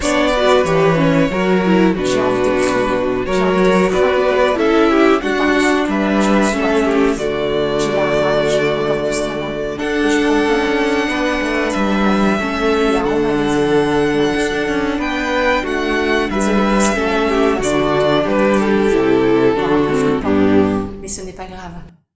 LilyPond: <<
  \new Staff \with { instrumentName = "violin" } { \time 4/4 \tempo 4 = 92 d''4 cis''2 b'4~ | b'4 cis''4 d''4 e''4 | fis''4 e''2 d''4~ | d''2. fis''4~ |
fis''2 e''2 | fis''2. g''4 | fis''4 e''2 d''4 | b'8 a'2~ a'8 g'4 | }
  \new Staff \with { instrumentName = "violin" } { \time 4/4 cis''8 b'4. ais'4 fis'4~ | fis'4 ais'4 b'4 a'8 g'8 | fis'4 b'4 a'8 g'8 fis'4~ | fis'2. a'4~ |
a'4 b'2 a'4~ | a'2. b'4 | fis'4 b'4 a'8 g'8 fis'4 | g'2 fis'4 d'4 | }
  \new Staff \with { instrumentName = "viola" } { \time 4/4 d'8 fis'8 g'8 cis'8 fis'8 e'8 d'4~ | d'4 fis'2 e'4 | d'2 cis'4 a4~ | a2. d'4~ |
d'2. cis'4 | d'1~ | d'2 cis'4 d'4~ | d'4 e'4 d'8 c'8 b4 | }
  \new Staff \with { instrumentName = "cello" } { \time 4/4 b4 e4 fis4 b,4~ | b,4 fis4 b4 cis'4 | d'4 g4 a4 d4~ | d2. d'4 |
cis'4 b8 a8 g4 a4 | d2 d'8 cis'8 b4 | a4 g4 a4 d4 | g4 c4 d4 g,4 | }
>>